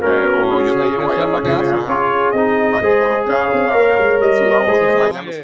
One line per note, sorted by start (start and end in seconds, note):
0.00 0.22 A#3
0.00 1.87 C#4
0.00 0.94 F#4
0.00 0.48 A#4
0.22 0.45 B3
0.49 1.42 C#4
0.49 1.87 G#4
0.96 1.17 F4
1.17 1.40 D#4
1.42 1.86 C#3
1.42 1.89 F4
1.86 2.33 C#4
1.86 2.35 F4
1.86 2.81 G#4
1.86 2.31 C#5
2.31 2.79 C4
2.31 2.82 D#4
2.31 3.24 D#5
2.80 3.26 G#3
2.80 3.71 G#4
2.80 3.26 C5
3.26 3.49 C#4
3.26 4.65 C#5
3.26 4.20 F5
3.52 3.73 C4
3.71 3.96 A#3
3.71 4.64 A#4
3.97 4.19 G#3
4.19 4.66 G3
4.19 5.11 D#5
4.65 5.11 G#3
4.65 5.11 G#4
4.65 5.11 C5